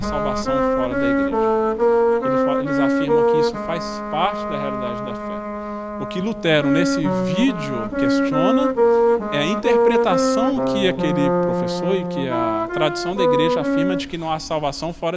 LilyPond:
\new Staff \with { instrumentName = "bassoon" } { \time 4/4 \tempo 4 = 137 gis4 c'4 cis'4 a4 | ais4 c'4 cis'4 ais4 | gis1~ | gis2. cis'4 |
fis4 gis4 cis'4 c'4 | ais4 gis4 ais4 c'4 | c4 f2. | e'4 f'4 b4 cis'4 | }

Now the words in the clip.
salvação fora da igreja. Eles, eles afirmam que isso faz parte da realidade da fé. O que Lutero, nesse vídeo, questiona é a interpretação que aquele professor e que a tradição da igreja afirma de que não há salvação fora